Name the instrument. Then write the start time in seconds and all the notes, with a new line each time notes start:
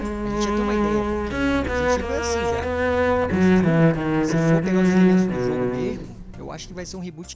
cello
0.00 G#3
1.31 C#4
1.67 B3
2.00 A#3
2.63 B3
3.31 F#3
3.63 E3
3.95 D#3
4.32 E3
4.62 F#3
5.29 B2